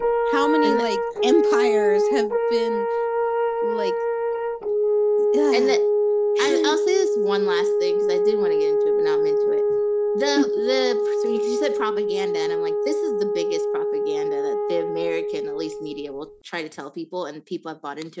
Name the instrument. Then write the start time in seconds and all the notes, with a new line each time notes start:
horn
0.00 A#4
1.15 G#4
2.30 A#4
4.62 G#4